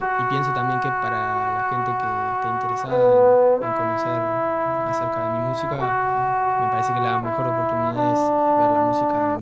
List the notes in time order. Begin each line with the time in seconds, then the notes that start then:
0.00 F#4
2.89 B3
3.61 E4
5.80 F#4
7.23 E4
7.95 D4